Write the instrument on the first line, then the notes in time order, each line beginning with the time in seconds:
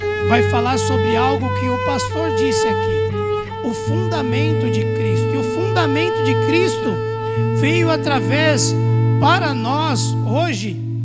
violin
0.00 G#4
0.70 A4
1.41 B4
2.09 A4
3.11 G#4
3.49 A4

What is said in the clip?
vai falar sobre algo que o pastor disse aqui: o fundamento de Cristo. E o fundamento de Cristo veio através, para nós, hoje,